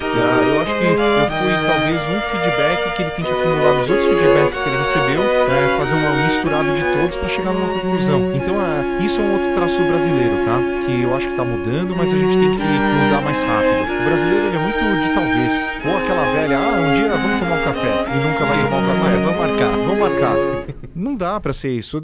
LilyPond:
<<
  \new Staff \with { instrumentName = "violin" } { \time 4/4 \tempo 4 = 93 dis''4. f''8 g''4 f''4~ | f''4 dis''4 cis''4 fis''4 | dis''8 f''8 fis''4 gis''4 ais''4~ | ais''4 gis''2.~ |
gis''2~ gis''8 ais''4 g''8~ | g''8 gis''2 g''4.~ | g''8 gis''4 f''4 fis''8 f''8 dis''8 | f''4 dis''2 cis''4 | }
  \new Staff \with { instrumentName = "violin" } { \time 4/4 ais'4 c''8 d''8 dis''4 d''4~ | d''4 b'4 gis'4 cis''4 | b'4 ais'4 cis''2~ | cis''1~ |
cis''2.~ cis''8 ais'8~ | ais'8 c''4 ais'2~ ais'8~ | ais'8 gis'2.~ gis'8 | ais'2 gis'2 | }
  \new Staff \with { instrumentName = "viola" } { \time 4/4 g'4 gis'4 ais'2~ | ais'4 fis'4 f'4 fis'4~ | fis'2 f'4 fis'4~ | fis'4 f'2.~ |
f'2~ f'8 fis'4 d'8~ | d'8 dis'4 f'4 dis'4.~ | dis'4. cis'4 c'8 cis'4~ | cis'2 c'4 f'4 | }
  \new Staff \with { instrumentName = "cello" } { \time 4/4 dis'4 gis4 dis4 ais4~ | ais4 b4 cis'8 b8 ais4 | b8 cis'8 dis'4 cis'8 b8 ais8 gis8 | fis4 cis'2.~ |
cis'2~ cis'8 fis4 g8~ | g8 c'4 d'4 dis'4.~ | dis'8 c'4 cis'4 gis8 ais8 c'8 | ais8 gis8 fis4 gis4 cis4 | }
>>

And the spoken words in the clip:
tá? Eu acho que eu fui talvez um feedback que ele tem que acumular nos outros feedbacks que ele recebeu, é, fazer uma- um misturado de todos para chegar numa conclusão. Então, é, isso é um outro traço do brasileiro, tá? Que eu acho que tá mudando, mas a gente tem que mudar mais rápido. O brasileiro, ele é muito de talvez. Ou aquela velha, ah, um dia vamos tomar um café e nunca vai Isso, tomar o vamos café. mar- Vamos marcar. Vamos marcar. não dá pra ser isso.